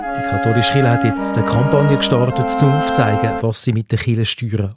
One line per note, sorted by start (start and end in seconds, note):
0.00 2.29 C#4
0.00 1.16 C#4
0.00 1.13 G#4
0.00 1.15 F5
1.15 2.29 G3
1.15 2.28 A#4
1.15 2.29 D#5
2.28 3.42 A3
2.28 3.42 C4
2.28 3.41 C5
2.28 3.42 F5